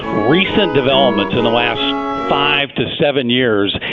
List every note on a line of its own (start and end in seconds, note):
0.00 0.42 A3
0.00 0.43 C#4
0.00 0.22 E4
0.00 0.44 C#5
0.24 0.46 F#4
0.42 0.86 G#3
0.42 0.88 D#4
0.42 0.90 G#4
0.42 0.87 B4
0.88 1.32 G3
0.88 1.31 E4
0.88 1.33 A#4
0.88 1.31 C#5
1.31 1.74 G#3
1.31 1.75 D#4
1.31 2.20 G#4
1.31 1.75 B4
1.74 2.17 C#4
1.74 2.60 C#4
1.74 2.60 E5
2.19 2.60 A#3
2.19 2.60 F#4